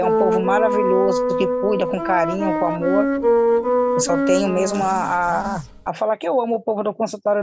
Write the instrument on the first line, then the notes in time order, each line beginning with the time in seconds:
bassoon
0.00 A3
0.41 B3
1.95 E4
2.37 D#4
2.79 C#4
3.21 A#3
3.61 B3
4.04 C#4
4.43 G#3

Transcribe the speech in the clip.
É um povo maravilhoso que cuida com carinho, com amor. Eu só tenho mesmo a, a, a falar que eu amo o povo do consultório